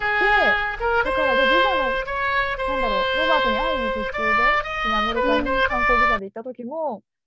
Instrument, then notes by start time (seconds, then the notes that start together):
oboe
0.00 G#4
0.80 A#4
1.04 C5
2.05 C#5
2.57 C5
4.12 D5
4.63 D#5
5.15 B4
5.45 C5
5.68 D5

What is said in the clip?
でだからでビザのなんだろうロバートに会いに途中で普通にアメリカうん。に観光ビザで行った時も、